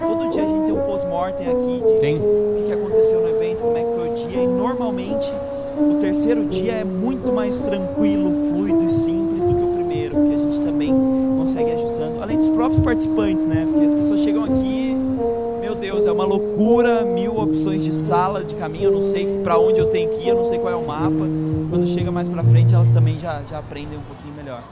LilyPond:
\new Staff \with { instrumentName = "tuba" } { \time 4/4 \tempo 4 = 83 e'8 dis'8 cis'4 b8 a8 gis4 | a4 ais4 b4 cis'4 | d'4 fis4 b8 cis'8 d'4 | e'4 f'4 d'4 c'4 |
ais4 dis'2 d'4 | c'4 ais4 gis4 ais4 | dis4 gis4 g4 a4 | ais4 dis4 f4 ais,4 | }